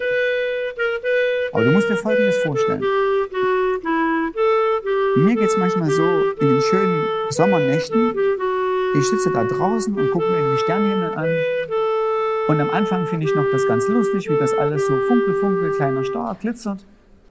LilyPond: \new Staff \with { instrumentName = "clarinet" } { \time 4/4 \tempo 4 = 118 b'4. ais'8 b'4 ais'4 | b'4 a'8 g'4 fis'4 e'8~ | e'8 a'4 g'4 a'4 g'8~ | g'8 a'2 b'4 a'8 |
g'8 fis'2. g'8 | a'2 b'4 a'4~ | a'2 g'2 | a'4 g'2. | }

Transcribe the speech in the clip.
Aber du musst dir Folgendes vorstellen. Mir geht's manchmal so in den schönen Sommernächten, ich sitze da draußen und gucke mir den Sternenhimmel an und am Anfang finde ich noch das ganz lustig, wie das alles so funkel, funkel, kleiner Star glitzert.